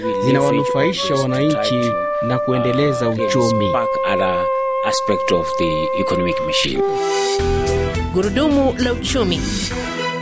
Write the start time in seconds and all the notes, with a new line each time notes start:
0.00 B4
0.94 C#5
1.26 D5
3.16 C5
6.69 G4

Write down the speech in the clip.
zinawanufaisha wananchi na kuendeleza uchumi. aspect of the economic machine. Gurudumu la uchumi.